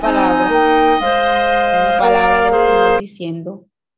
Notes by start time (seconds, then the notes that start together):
0.00 C4 D#4 D#5 G#5
0.48 A#3 G5
1.00 G#3 C5 F5
2.00 A#3 A#4 D5
2.50 G#4 C5